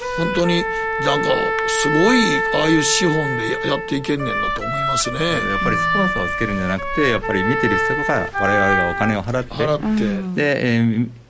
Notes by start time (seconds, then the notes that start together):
0.00 B4
0.42 A4
4.18 D5
4.60 E5
5.03 D5
6.76 C#5
7.21 A4
8.33 G4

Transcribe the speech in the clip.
本当になんか、すごい、ああいう資本でやっていけんねんなと思いますね。やっぱりスポンサーをつけるんじゃなくて、やっぱり見てる人から我々がお金を払って、払って、で、えー